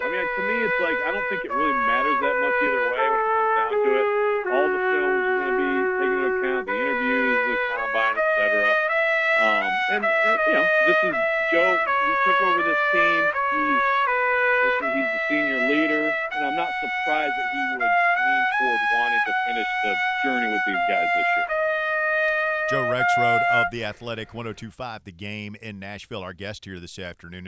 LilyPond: \new Staff \with { instrumentName = "trumpet" } { \time 4/4 \tempo 4 = 81 b'2 cis''4 b'4 | a'4 gis'4 fis'2~ | fis'4 b'4. cis''8 dis''4 | e''4 fis''8 e''8 dis''4 e''4 |
cis''4 d''4 cis''4 b'4 | e''2 fis''2 | f''8 fis''8 gis''4 fis''2 | f''4 dis''2 f''4 | }